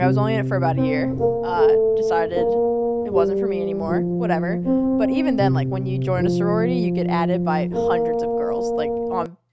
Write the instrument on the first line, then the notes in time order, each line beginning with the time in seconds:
tuba
0.00 C3
0.76 C4
1.19 A#3
1.55 A3
2.35 A#3
3.10 G3
3.88 F3
4.65 C4
5.38 C3
6.17 F3
7.73 A#3